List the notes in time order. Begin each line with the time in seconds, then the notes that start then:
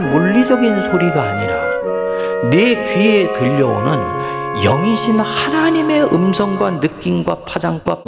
0.00 C4 G#4 D#5 G#5
0.46 F#5
0.89 C#4 F5
1.37 A#4 C#5
1.60 B4
1.81 F#3 A#4 D#5
2.73 G#3 G#4 C5
3.19 F#4
3.64 F4 C#5
4.10 C#3 G#4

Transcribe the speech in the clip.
물리적인 소리가 아니라 내 귀에 들려오는 영이신 하나님의 음성과 느낌과 파장과